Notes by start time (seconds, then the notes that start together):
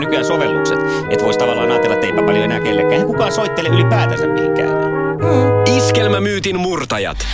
0.00 D#3 D#4 G4 A#4
0.53 C#4
1.02 G#3 B3 D#4 B4
1.56 F#3 A#3
2.06 E3 G#3 G#4
2.60 D#3 B3
3.12 C#3 E4 A#4
3.64 A#2 C#4 G4
3.89 F4
4.14 D#3 A#3 G4
4.64 D#4
4.92 C#4
5.18 G#2 B3 D#4 G#4